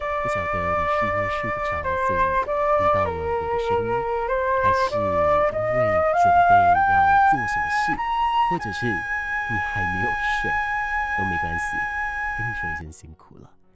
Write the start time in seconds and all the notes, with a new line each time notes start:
0.00 D5
1.83 C5
2.46 D5
3.05 A#4
4.27 C5
4.90 D5
5.52 D#5
6.13 F5
6.74 G5
7.33 G#5
7.96 A#5
8.59 G#5